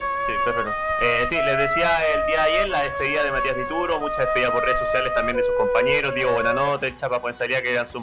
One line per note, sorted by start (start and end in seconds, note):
0.00 0.65 C#5
0.65 1.32 D#5
1.33 1.99 E5
2.00 2.66 D#5
2.68 3.99 C#5
3.99 5.32 D#5
5.33 5.99 B4
6.02 6.68 C#5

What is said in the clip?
Sí, perfecto. Eh, sí, les decía el día de ayer la despedida de Matías Dituro, mucha despedida por redes sociales también de sus compañeros, Diego Buenanote, el Chapa Fuenzaría, que eran sus